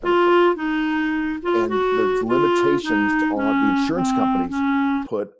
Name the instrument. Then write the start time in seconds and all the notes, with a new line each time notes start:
clarinet
0.03 F4
0.55 D#4
1.42 F4
1.68 F#4
2.26 F4
2.81 D#4
3.35 C#4
3.93 C4
4.48 C#4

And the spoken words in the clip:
benefit. And there's limitations on the insurance companies put